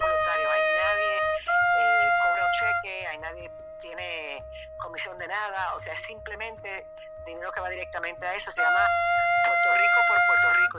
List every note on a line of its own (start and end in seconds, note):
0.00 1.41 D#5
1.46 2.85 F5
2.85 8.57 D#5
8.57 10.71 F5